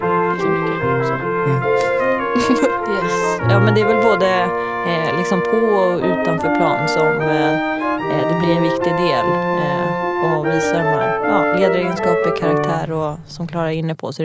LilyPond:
<<
  \new Staff \with { instrumentName = "trumpet" } { \time 4/4 \tempo 4 = 150 c''1 | f''4 dis''8 cis''4 c''8 ais'8 c''8~ | c''8 ais'4 f''4 cis''8 d''4~ | d''2. dis''4 |
f''2 g''4. gis''8 | ais''2 a''2~ | a''2 g''4 a''8 g''8 | f''4 e''8 f''16 g''16 e''4 d''4 | }
  \new Staff \with { instrumentName = "horn" } { \time 4/4 a'4 g'8 a'8 ais'4 a'4 | c''4. ais'4. a'16 g'16 a'8~ | a'8 f'4 c''4 ais'4.~ | ais'2. a'8 gis'8 |
f'4 ais'2 dis''8 d''8 | dis''4 c''2.~ | c''4. b'8 cis''8 d''8 e''4 | d''4. cis''16 b'16 cis''4 a'4 | }
  \new Staff \with { instrumentName = "trombone" } { \time 4/4 f'4 g'4 f'8 e'8 f'4~ | f'1 | dis'8 cis'4 f'2~ f'8~ | f'2. dis'4 |
d'2 dis'4. f'8 | g'2 f'2~ | f'2 ais'4 a'4~ | a'4 ais'8 e'8 a'8 g'8 fis'4 | }
  \new Staff \with { instrumentName = "tuba" } { \time 4/4 f4 e4 c4 f4 | a8 ais8 c'8 cis'8 dis'8 f'4 f8~ | f8 ais,4 a4 ais4.~ | ais2. c'4 |
d'4 ais4 dis'2 | dis4 e'4 f'4 f4~ | f4 f'4 e'8 d'8 cis'4 | d'4 g4 a4 d4 | }
>>